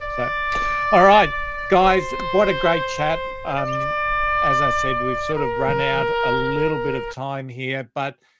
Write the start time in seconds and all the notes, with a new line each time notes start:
0.00 D5
1.80 C5
3.56 D5
5.34 A#4